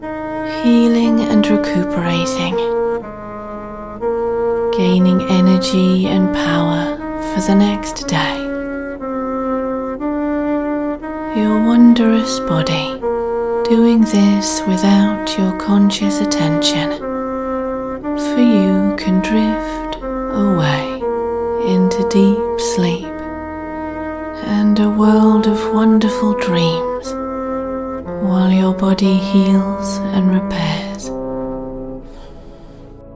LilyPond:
\new Staff \with { instrumentName = "bassoon" } { \time 4/4 \tempo 4 = 60 dis'4 d'4 c'8 ais8 gis4 | ais4 c'4 d'4 dis'4 | cis'4 c'4 d'4 dis'4 | c'4 ais4 dis'2 |
d'4 c'4 d'4 dis'4 | c'4 ais2 dis'4~ | dis'4 a4 b4 c'4 | f8 fis8 g2 c4 | }